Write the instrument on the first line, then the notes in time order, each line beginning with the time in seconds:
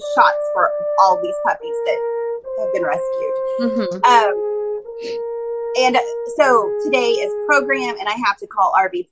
horn
0.00 D5
1.60 A#4
2.44 C5
4.01 G#4
4.84 A#4
6.41 G#4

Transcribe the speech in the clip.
shots for all these puppies that have been rescued. mhm. Um, and so today is program, and I have to call RV